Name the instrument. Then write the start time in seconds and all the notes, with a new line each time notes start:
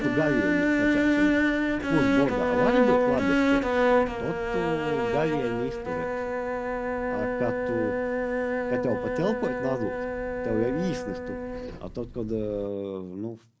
cello
0.00 D4
1.82 C#4
2.29 B3
3.18 C#4
3.62 B3
4.07 A#3
5.85 B3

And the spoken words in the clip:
tu gavienī, sacāsim, pusbodā vari būt labestīgs, tad tu gavienī izturēsi. A, kad tu, kad tev pat elpot nazūt, tev jau īsnestu, a tad, kad, nu,